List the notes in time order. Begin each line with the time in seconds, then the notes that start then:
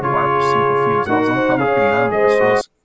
0.00 C#3 F4 G#4 C#5
1.05 D#4 F#4 A#4 F#5
1.34 C5
1.57 C#4 G#4 C#5 F5
2.11 G#3 C5 D#5
2.39 F#4